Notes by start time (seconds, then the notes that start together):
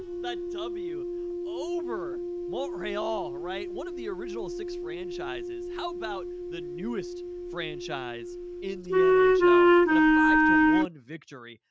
0.00 F4
8.90 F#4
9.38 F4
9.86 D#4